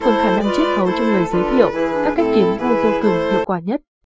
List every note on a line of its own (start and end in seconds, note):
0.00 0.40 A3
0.00 0.40 E4
0.00 0.42 A4
0.00 0.40 C5
0.40 0.84 G#3
0.40 0.84 F4
0.40 0.85 B4
0.40 0.83 D5
0.84 1.29 A3
0.84 1.27 E4
0.84 1.71 A4
0.84 1.28 C5
1.29 1.71 D3
1.29 1.72 F4
1.29 2.16 B4
1.71 2.15 E3
1.71 1.93 E4
1.71 2.15 G#4
1.93 2.15 D4
2.15 2.57 A2
2.15 2.58 C4
2.15 2.59 E4
2.15 2.58 A4
2.57 3.00 E3
2.57 3.44 E4
2.57 3.02 G#4
2.57 3.01 B4
3.02 3.44 A3
3.02 3.44 A4
3.02 3.44 C5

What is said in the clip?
cường khả năng chiết khấu cho người giới thiệu các cách kiếm Gu token hiệu quả nhất.